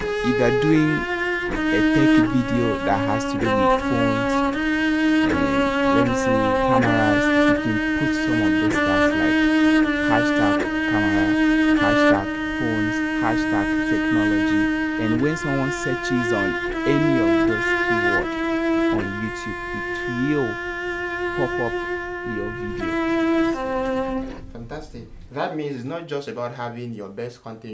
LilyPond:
\new Staff \with { instrumentName = "cello" } { \time 4/4 \tempo 4 = 79 gis'4 f'4 dis'4 cis'4~ | cis'8 c'8 cis'4 dis'4 cis'4 | c'4 d'4 dis'4. d'8 | dis'4 d'4 dis'4. d'8 |
dis'1 | f'2 e'4 f'4 | e'4 f'2.~ | f'2 e'4 c'4 | }